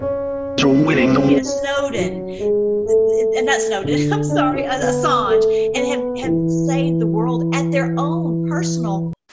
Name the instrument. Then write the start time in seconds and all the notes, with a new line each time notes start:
tuba
0.00 C#4
0.97 C4
1.45 C#4
1.96 F#3
2.39 G#3
2.85 A3
3.84 D3
4.29 D4
4.55 C#4
4.80 B3
5.26 A3
5.74 B3
6.24 E3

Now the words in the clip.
are winning the war. snowden and not Snowden, I'm sorry, Assange, and have, have saved the world at their own personal